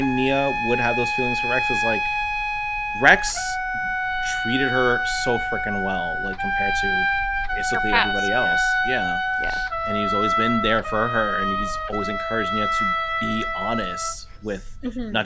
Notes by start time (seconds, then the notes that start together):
0.00 G#5
3.34 F#5
6.37 G5
7.48 F#5
9.70 E5
10.83 D#5
11.91 E5